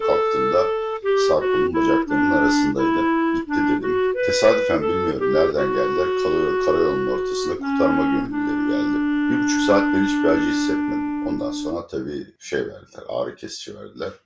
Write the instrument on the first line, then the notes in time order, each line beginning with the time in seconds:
clarinet
0.00 A4
1.02 G4
1.37 F#4
1.70 E4
2.06 D4
2.74 E4
3.46 D4
3.80 F#4
4.14 B4
4.79 A4
5.18 G4
5.55 F#4
7.58 C#4
8.29 D4